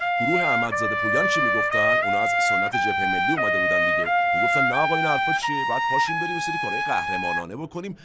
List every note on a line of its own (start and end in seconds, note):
0.00 0.67 F5
0.71 1.70 D5
1.70 2.02 D#5
2.02 2.69 F5
2.72 3.37 G5
3.37 4.04 D#5
4.05 4.72 F5
4.72 5.40 G5
5.42 6.07 A#5
6.07 7.42 G#5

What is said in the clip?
گروه احمدزاده پویان چی می‌گفتن؟ اونا از سنت جبهه ملی اومده بودن دیگه. می‌گفتن نه آقا این حرفا چیه؟ بعد پاشیم بریم سری کارهای قهرمانانه بکنیم.